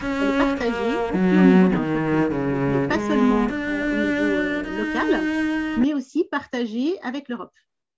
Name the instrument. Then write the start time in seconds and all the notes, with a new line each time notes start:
cello
0.01 C#4
0.57 A#3
1.13 F#3
1.75 D#3
2.30 C#3
2.93 G#3
3.49 D4
4.64 D#4